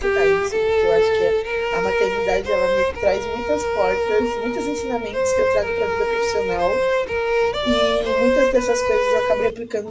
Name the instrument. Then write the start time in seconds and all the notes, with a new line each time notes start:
violin
0.01 G4
0.50 A4
1.43 A#4
2.44 C5
2.94 A#4
5.12 C5
5.61 A#4
6.57 C5
7.07 A#4
7.53 D5
8.05 C5
8.54 B4